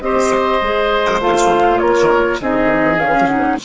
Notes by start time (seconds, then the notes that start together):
0.00 C4 G4 C5 D#5
0.61 G#3 G#4
1.19 A3 F4 F5
1.78 A#3 A#4 C#5
2.40 C4 D#4 G#4 D#5
2.98 C#4 F5
3.26 D#4 F#5